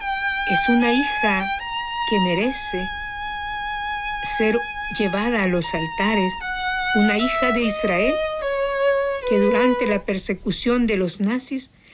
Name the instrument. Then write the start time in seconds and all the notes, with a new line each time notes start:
violin
0.00 G5
0.79 G#5
1.39 G5
1.59 A#5
2.41 G#5
5.62 A#5
6.40 F#5
7.19 E5
7.61 D#5
8.41 C#5
9.21 B4